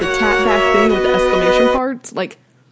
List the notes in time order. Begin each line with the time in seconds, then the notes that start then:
0.00 A#3 F#4 C#5 F#5
0.47 E5
0.89 B3 B4 D#5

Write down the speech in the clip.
the tap back thing with the exclamation parts, like